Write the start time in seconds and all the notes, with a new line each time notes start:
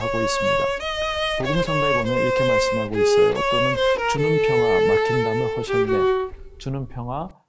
0.00 C#5
0.79 D#5
1.45 C#5
1.54 C5
1.66 C#5
2.04 C5
2.93 G#4
3.35 C#5
3.75 C5
3.97 A#4
4.18 A4
5.67 G4
5.87 F#4